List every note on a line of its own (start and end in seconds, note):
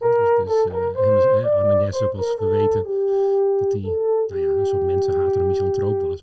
0.01 0.47 A#4
0.47 0.71 A4
0.73 0.95 A#4
0.95 1.42 C5
1.42 1.90 D5
1.92 2.15 C5
2.17 2.38 A#4
2.38 2.84 A4
2.84 3.79 G4
3.83 4.30 A4
4.30 6.20 G4